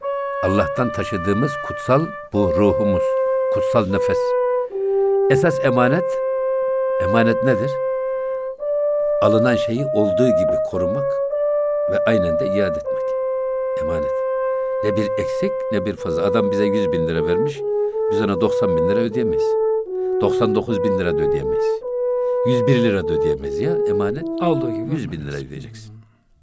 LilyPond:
\new Staff \with { instrumentName = "horn" } { \time 4/4 \tempo 4 = 77 cis''4 d''2 c''4~ | c''4 b'4 g'4 c''4~ | c''2. d''4~ | d''8 dis''4~ dis''16 cis''8. d''4.~ |
d''8 c''2.~ c''8~ | c''8 b'4. a'8 gis'8 a'8 b'8~ | b'8 a'4 fis'4 b'8 gis'8 a'8 | b'4. a'8 gis'4 e'4 | }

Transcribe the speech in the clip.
Allah'tan taşıdığımız kutsal bu ruhumuz, kutsal nefes. Esas emanet, emanet nedir? Alınan şeyi olduğu gibi korumak ve aynen de iade etmek. Emanet. Ne bir eksik ne bir fazla. Adam bize 100 bin lira vermiş, biz ona 90 bin lira ödeyemeyiz. 99 bin lira da ödeyemeyiz. 101 lira da ödeyemeyiz ya emanet. Aldığı gibi. 100 bin lira ödeyeceksin.